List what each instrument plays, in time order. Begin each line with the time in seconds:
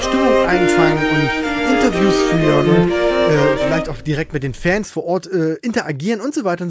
0.00 cello C4, viola G4, violin C5 D#5
0.49 cello D4, viola F4, violin A#4 F5
0.95 viola D#4, cello D#4, violin G5
1.42 cello A#3, viola D4, violin F5
1.69 violin G#4
1.89 cello C4, viola D#4, violin G4 D#5
2.15 cello A#3
2.38 cello A3, viola F4, violin C5
2.64 cello F3, violin A4
2.87 cello A#3, violin A#4 D5
3.09 cello C4
3.34 cello D#4, viola G4, violin C5
3.56 cello C4, viola D#4, violin D5
3.72 violin D#5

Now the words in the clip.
Stimmung einfangen und Interviews führen und äh, vielleicht auch direkt mit den Fans vor Ort äh, interagieren und so weiter und